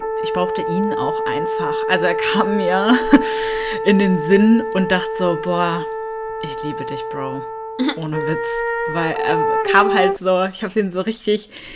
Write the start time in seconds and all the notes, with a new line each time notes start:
0.00 A4
8.12 A#4
9.14 A4
9.64 G4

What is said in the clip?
Ich brauchte ihn auch einfach. Also er kam mir in den Sinn und dachte so, boah, ich liebe dich, Bro. Ohne Witz. Weil er kam halt so, ich habe ihn so richtig,